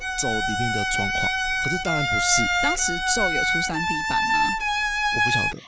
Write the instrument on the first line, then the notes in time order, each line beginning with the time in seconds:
violin
0.00 F#5
1.85 F5
2.77 F#5
3.73 A5
4.59 G#5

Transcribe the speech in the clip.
咒里面的状况。可是当然不是，当时咒有出三 D 版吗？我不晓得。